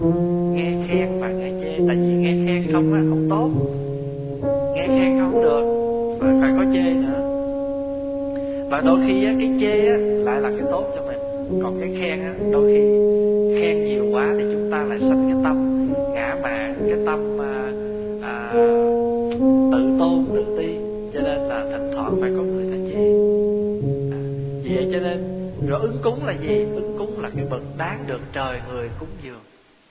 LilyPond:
\new Staff \with { instrumentName = "tuba" } { \time 4/4 \tempo 4 = 68 f4 fis4 f4 dis4 | cis4 cis'8 c'8 ais4 c'4 | cis'2 c'4 gis4 | cis'4 fis4 gis2~ |
gis4 c'4 cis'4 gis4~ | gis4 ais4 c'4 gis4 | cis'4 fis4 gis4 cis4 | fis4 cis4 gis4 cis4 | }